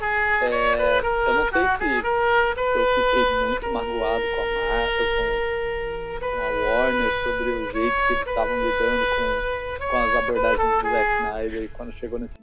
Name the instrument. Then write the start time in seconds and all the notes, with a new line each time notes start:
oboe
0.00 G#4
0.50 C#5
0.78 B4
1.02 A#4
1.51 F#4
1.79 G#4
2.03 A#4
2.56 B4
3.61 A#4
6.21 B4
7.73 C#5
8.26 B4
9.79 C#5
10.34 B4
10.57 A4
10.83 G#4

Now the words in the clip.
É, eu não sei se eu fiquei muito magoado com a Mar com, com a Warner sobre o jeito que eles estavam lidando com, com as abordagens do Zack Snyder. E quando chegou nesse